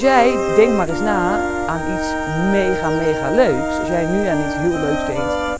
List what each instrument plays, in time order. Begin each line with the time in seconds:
0.00 bassoon C4, horn G4, violin C5, clarinet D#5
0.83 bassoon D4, horn F4, violin A#4, clarinet F5
1.71 bassoon D#4, horn D#4, clarinet G5
2.61 bassoon D#3
3.44 bassoon D#4, clarinet F5
3.85 clarinet G5
4.27 bassoon D4
4.70 bassoon C4, horn D4, violin D#5
5.13 bassoon B3, violin D5, clarinet F5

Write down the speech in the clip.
jij, denk maar eens na aan iets mega, mega leuks. Als jij nu aan iets heel leuks denkt.